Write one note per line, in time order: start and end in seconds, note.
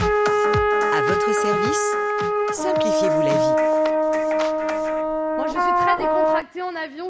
0.00 2.57 G#4
2.57 5.55 D#4
5.55 5.98 F4
6.01 6.42 D#4